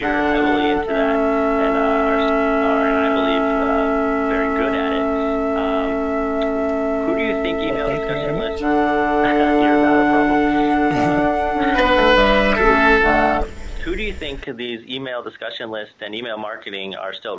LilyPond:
<<
  \new Staff \with { instrumentName = "flute" } { \time 4/4 \tempo 4 = 143 fis''2 e''2~ | e''1~ | e''1~ | e''1~ |
e''1~ | e''8 fis''2.~ fis''8~ | fis''1~ | fis''4 e''2 fis''4 | }
  \new Staff \with { instrumentName = "oboe" } { \time 4/4 a'1~ | a'1~ | a'1~ | a'1~ |
a'1~ | a'1~ | a'1 | b'2 a'2 | }
  \new Staff \with { instrumentName = "clarinet" } { \time 4/4 d'2 cis'2~ | cis'1~ | cis'1~ | cis'1~ |
cis'1~ | cis'8 d'2.~ d'8~ | d'1~ | d'2 cis'4 a4 | }
  \new Staff \with { instrumentName = "bassoon" } { \time 4/4 d2 a2~ | a1~ | a1~ | a1~ |
a1~ | a8 d2.~ d8~ | d2 d'4. cis'8 | b8 a8 g4 a4 d4 | }
>>